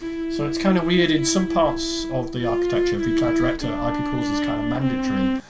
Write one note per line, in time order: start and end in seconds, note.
0.01 2.41 E4
2.41 2.98 F4
2.98 3.58 E4
3.61 4.81 D4
4.81 5.40 C4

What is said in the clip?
So it's kind of weird in some parts of the architecture. vCloud Director IP pools is kind of mandatory,